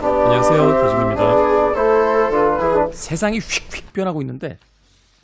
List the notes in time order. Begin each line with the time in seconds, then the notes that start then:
0.00 B3 D4 G4 D5
0.56 C4 E5
1.14 B3 D4 G#4 D5
1.73 A3 E4 A4 C5
2.29 D3 F4 B4
2.59 E3 E4 G#4
2.74 D4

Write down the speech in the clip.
안녕하세요. 도진기입니다. 세상이 휙휙 변하고 있는데